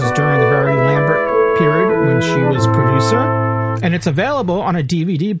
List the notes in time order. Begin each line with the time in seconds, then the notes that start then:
0.00 B3 F#4 B4 D5
0.34 A3
0.64 G#3 E4 E5
0.94 D5
1.26 A3 C#5
1.61 A4
1.88 E3 B4
2.24 G#4
2.40 D4
2.53 A2 C4 E4 A4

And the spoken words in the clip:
is during the Verity Lambert period when she was producer. And it's available on a DVD